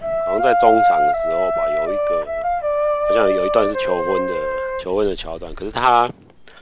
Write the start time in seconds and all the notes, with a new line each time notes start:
0.00 E5
0.38 F5
1.12 E5
1.86 D5
2.25 E5
2.43 F5
2.61 D5
3.73 C5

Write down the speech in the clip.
好像在中场的时候吧，有一个好像有一段是求婚的求婚的桥段，可是他。